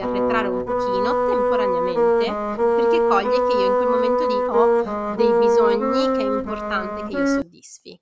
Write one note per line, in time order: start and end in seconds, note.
0.00 0.64 B2
0.66 1.94 B3
1.94 2.26 A#3
2.26 2.57 G#3
2.57 3.21 A#3
3.22 4.51 B3
4.51 4.84 A#3
4.85 5.16 G#3
5.16 5.79 A#3
5.79 6.43 C4
6.45 7.09 G#3
7.11 7.42 C#4